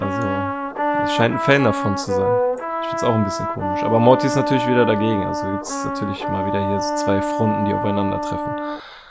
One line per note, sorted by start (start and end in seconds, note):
0.00 0.75 C#4
0.77 1.29 D4
1.29 1.55 E4
1.57 2.06 C#4
2.06 2.58 B3
2.58 3.58 E4
3.58 5.65 D4
5.68 6.20 C#4
6.21 8.80 D4